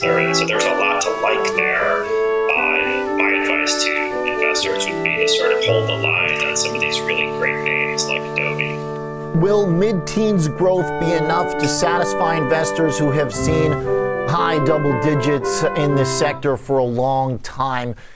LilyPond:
<<
  \new Staff \with { instrumentName = "trumpet" } { \time 4/4 \tempo 4 = 117 e''4 d''4 cis''4 d''4 | cis''4 b'4 a'2 | d''4 e''2. | d''1~ |
d''1~ | d''4 fis''2 d''4~ | d''2 e''4 d''4 | c''2 b'4 c''4 | }
  \new Staff \with { instrumentName = "horn" } { \time 4/4 g'4 fis'8 gis'8 a'4. b'8 | a'4 g'2 fis'4~ | fis'4 b'8 g'8 a'4. g'8 | fis'1~ |
fis'1~ | fis'4 a'2 b'4~ | b'2 g'4. f'8 | e'4 a'4 g'2 | }
  \new Staff \with { instrumentName = "trombone" } { \time 4/4 b8 cis'8 d'4 e'4 fis'8 e'8~ | e'4 d'2.~ | d'2~ d'8 b8 cis'4 | a1~ |
a1~ | a4 d'2.~ | d'2 c'4 b4 | c'4 d'8 e'8 f'4 e'4 | }
  \new Staff \with { instrumentName = "tuba" } { \time 4/4 e4 b4 a8 g8 fis8 gis8 | a4 b8 c'8 d'2 | b8 a8 g8 e8 a4 a,4 | d1~ |
d1~ | d4. e8 fis8 d8 g4~ | g2 c4 g4 | a8 g8 fis4 g4 c4 | }
>>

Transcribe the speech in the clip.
they're in. So there's a lot to like there. Uh, and my advice to investors would be to sort of hold the line on some of these really great names like Adobe. Will mid teens growth be enough to satisfy investors who have seen high double digits in this sector for a long time,